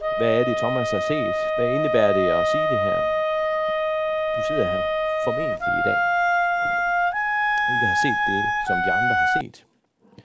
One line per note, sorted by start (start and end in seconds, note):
0.00 5.58 D#5
5.59 7.12 F5
7.12 8.65 G#5
8.65 9.41 F#5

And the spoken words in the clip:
Hvad er det, Thomas har set? Hvad indebærer det at sige det her? Du sidder her formentlig i dag ikke har set det, som de andre har set.